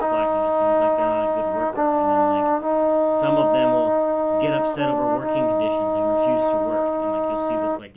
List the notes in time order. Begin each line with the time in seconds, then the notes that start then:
0.00 D#4
1.75 D4
2.61 D#4
4.77 D4
5.20 D#4